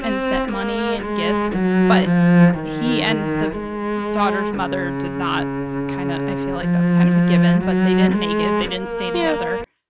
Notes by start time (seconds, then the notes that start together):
0.00 C4
0.48 A#3
1.01 G#3
1.53 F#3
2.05 F3
2.54 D#3
3.52 G#3
4.55 C#3
6.62 F3
7.61 F#3
8.13 G#3
8.67 A#3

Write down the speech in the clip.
and sent money and gifts, but he and the daughter's mother did not kind of I feel like that's kind of a given, but they didn't make it. They didn't stay Yeah. together.